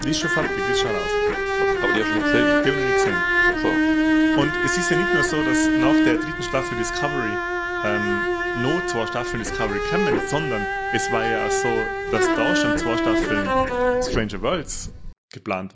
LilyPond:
\new Staff \with { instrumentName = "cello" } { \time 4/4 \tempo 4 = 136 dis'8 f'8 g'4 gis'4 g'4 | f'8 dis'8 d'4 g'4 f'4 | dis'2 f'2 | dis'2 f'2~ |
f'1~ | f'4. g'8 gis'4 g'4~ | g'2.~ g'8 fis'16 e'16 | d'4 e'4 d'8 c'8 b4 | }